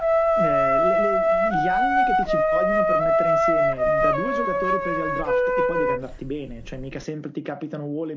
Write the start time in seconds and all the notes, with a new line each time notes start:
0.00 E5
1.50 F#5
2.25 D#5
2.99 E5
3.77 D#5
4.12 C#5
5.26 B4